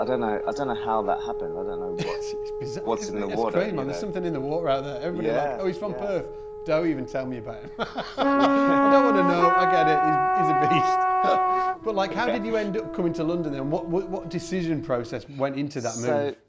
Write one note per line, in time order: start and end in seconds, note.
0.00 8.20 G#4
8.20 9.37 C#4
9.40 11.75 F#4
11.75 15.26 E4